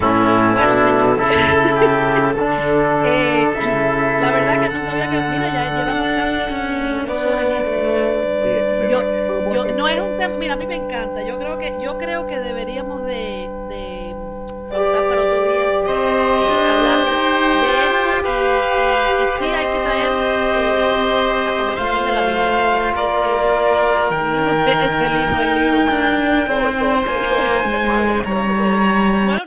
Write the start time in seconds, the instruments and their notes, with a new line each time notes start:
0.00 cello A2, trombone C#4, oboe E4, violin A4
0.57 cello B2, trombone D4
1.17 cello C#3, trombone E4, oboe A4
1.75 oboe G4
2.36 cello D3, trombone D4, oboe A4
3.54 cello C#3, trombone E4, violin E5
4.69 cello D3, trombone D4, violin F#5
5.90 cello D4
6.49 cello C#4
7.04 cello B3, oboe B4, violin D5
7.65 cello A3
8.23 cello G3
10.59 violin G5
14.71 trombone G4, violin D5
15.86 cello C4, oboe C5, violin D#5
16.48 cello D4
17.05 cello D#4, violin G5
17.66 cello F4
18.24 cello G4, oboe B4, violin F5
19.39 cello C4, oboe C5, violin D#5
21.75 cello A3, trombone F4, violin F5
22.94 cello A#3, oboe A#4, violin D5
24.10 cello D#3, trombone D#4, violin G5
25.29 cello D#4
25.89 cello D4
26.47 cello C4, oboe C5
27.06 cello A#3, violin G#5
27.63 cello G#3
28.24 cello G3, oboe C#5, violin A#5